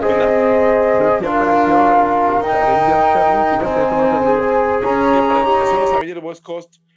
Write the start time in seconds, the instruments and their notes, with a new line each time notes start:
0.00 double bass C4, trombone G#4, horn C5, flute D#5
1.21 double bass D4, trombone F4, horn A#4, flute F5
2.40 double bass D#4, trombone D#4, flute G5
3.62 double bass C4, horn C5, flute G#5
4.23 trombone G#4
4.82 double bass C#4, horn C#5, flute A#5
5.43 double bass D#4, trombone G4